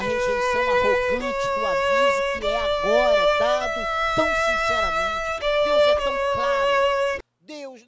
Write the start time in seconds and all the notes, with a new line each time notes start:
0.00 B4
1.20 C#5
2.42 D5
3.60 E5
5.41 D5
5.98 C#5